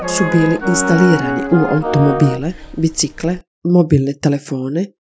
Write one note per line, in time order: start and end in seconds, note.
0.00 0.59 F3
0.00 0.61 G#3
0.00 0.60 G#4
0.00 0.28 C#5
0.28 0.58 B4
0.60 1.20 F#3
0.60 1.47 C#4
0.60 1.49 F#4
0.60 1.20 A#4
1.20 1.80 C#3
1.20 1.79 G#4
1.47 1.76 B3
1.47 1.80 F4
1.78 2.40 D#3
1.78 2.37 A#3
1.78 2.40 D#4
1.78 2.41 F#4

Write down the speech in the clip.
su bili instalirani u automobile, bicikle, mobilne telefone,